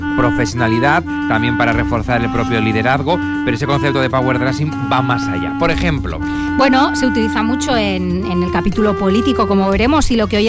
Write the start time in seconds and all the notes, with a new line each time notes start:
0.00 D4
0.53 E4
1.02 D4
2.03 C4
3.08 D4
3.61 E4
4.15 D4
4.62 C#4
6.15 D4
8.19 F4
8.73 G4